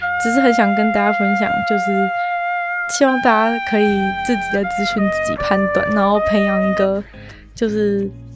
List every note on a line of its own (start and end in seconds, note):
0.00 3.06 F5
3.06 4.59 G5
4.62 4.98 F5
4.98 5.36 D#5
5.37 6.13 D5
6.13 6.90 D#5